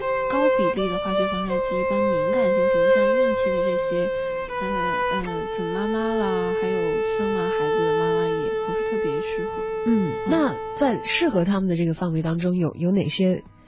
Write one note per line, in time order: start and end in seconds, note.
0.00 0.75 C5
0.76 1.49 D5
1.49 4.48 C5
4.48 5.23 B4
5.25 11.44 A4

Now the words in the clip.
高比例的化学防晒剂，一般敏感性，比如像孕期的这些，呃呃，准妈妈啦，还有生完孩子的妈妈，也不是特别适合。嗯，那在适合他们的这个范围当中，有有哪些？